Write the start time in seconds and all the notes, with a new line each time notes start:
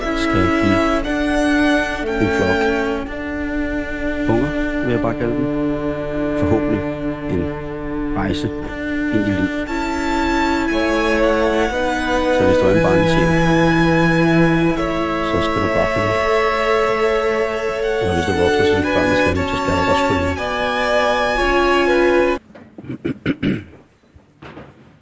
0.00 C#4 E4 A4 E5
1.03 D4 F#5
2.02 A3 C#4 G5
3.06 D4 F#5
5.06 D3
8.68 D4
9.67 C#4 E4 A5
10.67 A3 C#5 G#5
11.22 F#5
11.69 B3 D#4 B4
12.72 E3 E4 G#5
14.75 A3 C#5 E5
15.80 A4
17.82 F#5
18.31 D4 F#4 A4
18.83 B4 G#5
19.35 C#4 C#5 A5
20.35 B3 D5 G#5
21.35 C#4 F4 C#5
21.87 B4